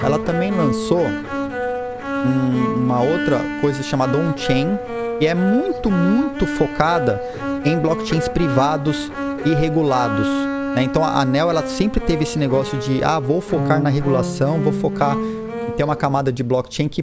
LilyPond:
\new Staff \with { instrumentName = "double bass" } { \time 4/4 \tempo 4 = 120 a8 b8 a4 d'8 cis'8 b4 | cis'4 a4 d'2 | cis'8. b4 ais4 b4 cis'16~ | cis'8. d'4 b4 cis'8 b8 a16~ |
a16 b8 cis'4 d'8 cis'8 b4 cis'16~ | cis'2. c'4 | ais4 gis2 cis4 | f4 g4 a4 ais4 | }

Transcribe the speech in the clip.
ela também lançou um, uma outra coisa chamada on-chain, que é muito, muito focada em blockchains privados e regulados. Né? Então a ANEL ela sempre teve esse negócio de ah, vou focar na regulação, vou focar ter uma camada de blockchain que